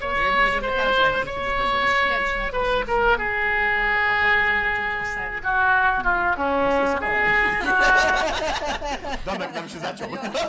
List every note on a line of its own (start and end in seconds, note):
0.00 0.61 C#5
0.61 1.25 C5
1.26 2.52 C#5
2.52 2.84 B4
2.87 3.17 A#4
3.17 5.41 G#4
5.43 6.03 F#4
6.03 6.35 F4
6.37 7.00 C#4
7.00 7.64 G#4
7.65 8.28 F#4